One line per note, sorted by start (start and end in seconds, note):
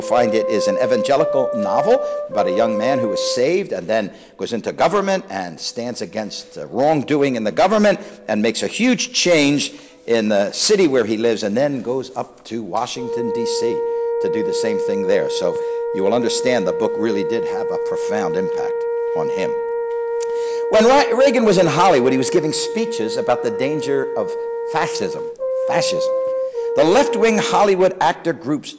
0.00 1.15 C5
1.15 2.31 D5
2.31 3.45 C5
3.45 12.96 B4
12.96 25.36 A#4
25.38 26.53 C5
26.53 27.69 A#4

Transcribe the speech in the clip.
find it is an evangelical novel about a young man who is saved and then goes into government and stands against wrongdoing in the government and makes a huge change in the city where he lives and then goes up to Washington, D.C. to do the same thing there. So you will understand the book really did have a profound impact on him. When Reagan was in Hollywood, he was giving speeches about the danger of fascism. Fascism. The left wing Hollywood actor groups